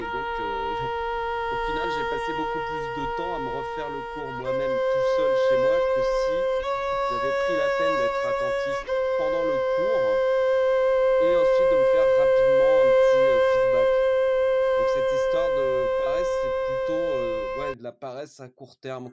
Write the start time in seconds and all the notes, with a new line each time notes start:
0.00 A#4
4.44 C5
6.62 C#5
8.87 C5